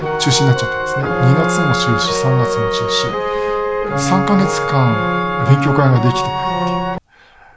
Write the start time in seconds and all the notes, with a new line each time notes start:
0.00 D#3 F#4 A#4 F#5
0.52 C5
1.02 F3 G#4 C#5 F5
2.06 F#3 A#4 D#5
3.11 G#3 G#4 C5
3.87 C#3 C#5 F5
4.39 D#3
4.89 F3
5.43 C#3
5.93 F#3 F#4 A#5
6.48 F3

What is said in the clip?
中止になっちゃったんですね。2月も中止、3月も中止。3ヶ月間、勉強会ができてないっていう。